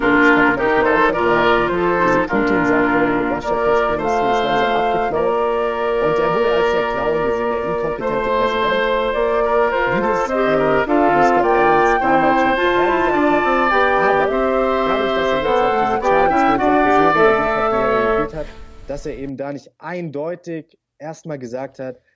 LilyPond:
<<
  \new Staff \with { instrumentName = "flute" } { \time 4/4 \tempo 4 = 105 ais'4. c''8 d''4 c''4 | ais'2 d''4 f''4~ | f''4 d''2.~ | d''2 c''2 |
d''4 c''4 dis''4 f''4 | g''2 a''2 | g''4 e''2 fis''4 | g''4 fis''4 e''2 | }
  \new Staff \with { instrumentName = "oboe" } { \time 4/4 f'4 g'8 a'8 ais'4 a'4 | f'2 ais'4 c''4~ | c''4 ais'2.~ | ais'2 c''2~ |
c''8 ais'4 a'8 c''8 ais'8 a'4 | d''4 c''2 d''4~ | d''4 c''2. | d''8 e''8 d''2 cis''4 | }
  \new Staff \with { instrumentName = "clarinet" } { \time 4/4 d'4 dis'4 f'4. dis'8 | d'2 f'2~ | f'1~ | f'1~ |
f'2 g'4 f'4~ | f'4 e'4 f'2 | g'2. a'4 | g'8 e'8 fis'8 g'8 a'2 | }
  \new Staff \with { instrumentName = "bassoon" } { \time 4/4 ais4 dis4 ais,4 f4 | ais,2 ais4 a4~ | a4 ais2.~ | ais2 a2 |
ais4 f'4 c'4 d'8 c'8 | ais4 c'4 f'8 e'8 d'8 c'8 | b4 c'2 b8 a8 | b8 cis'8 d'4 a2 | }
>>